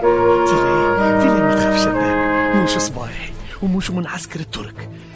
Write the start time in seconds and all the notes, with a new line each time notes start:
0.00 A#3 F4 A#4 C#5
0.49 G#3
0.95 G3 D#4 D#5
1.93 G#3 G#4 C5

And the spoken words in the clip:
دي ليه دي ليه ما تخافش الذهبي موش صبايحي وموش من عسكر الترك.